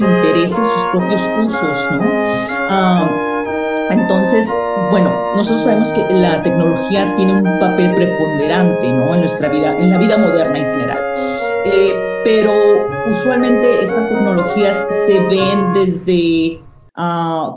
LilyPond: <<
  \new Staff \with { instrumentName = "trumpet" } { \time 4/4 \tempo 4 = 121 dis''4 cis''4 dis''4 f''4 | dis''4 f''8 fis''8 gis''4 g''4 | a''4 ais''2 g''4~ | g''4 gis''2 g''4 |
ais''4 gis''2 f''4~ | f''4 dis''4 f''2 | dis''2 gis''4 dis''4 | fis''4 f''4 dis''4 cis''4 | }
  \new Staff \with { instrumentName = "horn" } { \time 4/4 c''4 ais'4 gis'2~ | gis'2 ais'2 | c''4 d''2 ais'4~ | ais'4 c''4 ais'2~ |
ais'4 c''2 gis'4 | cis''4 dis''4 cis''2~ | cis''4 c''4 cis''4 c''4 | ais'4 gis'8 cis''4 c''8 gis'4 | }
  \new Staff \with { instrumentName = "trombone" } { \time 4/4 gis'4 f'4 dis'4 cis'4 | gis4 cis'8 dis'8 f'4 dis'4~ | dis'4 f'2 dis'4~ | dis'2 f'4 dis'4~ |
dis'2. cis'4 | gis'2. ais'4~ | ais'4 gis'2. | cis'8 dis'8 f'16 fis'16 gis'4 dis'8 f'4 | }
  \new Staff \with { instrumentName = "tuba" } { \time 4/4 gis4 ais4 c'4 cis'4 | c'4 cis'4 d'4 dis'4 | c'4 ais2 dis4 | dis'8 d'8 c'4 d'4 dis'4 |
g4 gis2 cis'8 dis'8 | cis'4 c'4 cis'8 c'8 ais8 gis8 | fis4 gis4 cis4 gis4 | ais8 c'8 cis'4 gis4 cis4 | }
>>